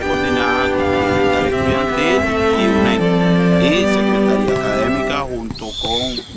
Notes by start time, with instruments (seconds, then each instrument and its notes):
0.00 cello B3, viola D4, violin G4 G5
0.79 violin F5
1.51 cello C4, viola C4, violin E5
1.90 cello B3
2.23 cello A3, violin A4
2.57 cello G3
2.98 cello F3, violin D5
3.72 cello G3, viola B3, violin G4
4.46 cello C3, viola G3, violin E5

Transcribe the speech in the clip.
coordinada con Bienestar Estudiantil y UNEN y Secretaría Académica junto con